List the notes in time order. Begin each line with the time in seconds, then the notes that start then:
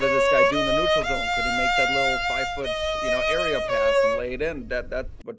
0.00 C#5
0.52 D#5
1.03 F5
2.63 D#5
3.68 C#5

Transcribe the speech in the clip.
did this guy do in the neutral zone? Could he make that little five foot, you know, area pass and lay it in? That that what